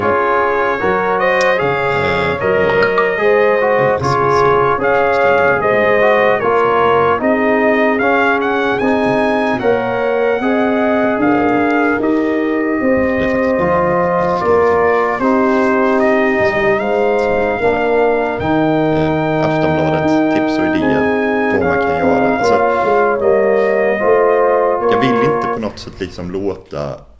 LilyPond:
<<
  \new Staff \with { instrumentName = "trumpet" } { \time 4/4 \tempo 4 = 75 cis''4. dis''8 f''4 dis''4~ | dis''4 cis''4 f''4 dis''4 | cis''4 dis''4 f''8 fis''8 gis''4 | fis''2 f''4 dis''4~ |
dis''2 d''4 c''4 | dis''4 f''2 g''4~ | g''2 gis''4 f''4~ | f''4 dis''2 cis''4 | }
  \new Staff \with { instrumentName = "horn" } { \time 4/4 gis'4 ais'8 c''8 cis''2 | c''4 gis'4 cis''4 c''4 | ais'4 gis'2. | cis''4 dis''4 ais'2 |
c''2 ais'4 g'4~ | g'4 c''4 ais'2~ | ais'2 gis'2 | cis''2 c''4 ais'4 | }
  \new Staff \with { instrumentName = "trombone" } { \time 4/4 f'4 fis'4 gis'4 ais'4 | gis'8 fis'8 f'4 gis'4. fis'8 | f'4 dis'4 cis'4 dis'4 | ais'4 gis'2 g'4~ |
g'4 f'2 dis'4~ | dis'2 d'4 dis'4~ | dis'2. cis'8 dis'8 | f'4 ais4 f'2 | }
  \new Staff \with { instrumentName = "tuba" } { \time 4/4 cis'4 fis4 cis4 fis4 | gis4 cis4 cis'4 gis4 | ais4 c'4 cis'4 c'4 | ais4 c'4 d'4 dis'4 |
c'4 f4 ais4 c'4~ | c'8 g8 gis4 ais4 dis4~ | dis4 dis'4 c'4 cis'8 c'8 | ais8 gis8 g4 a4 ais4 | }
>>